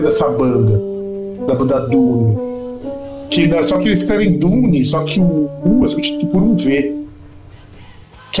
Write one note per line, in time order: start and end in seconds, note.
0.00 0.47 A3
0.48 1.38 G3
1.38 1.85 B3
1.88 2.34 A#3
2.34 2.81 B3
2.83 3.29 C#4
3.29 4.20 D4
4.20 5.13 D3
5.17 5.61 C#4
5.61 7.01 D4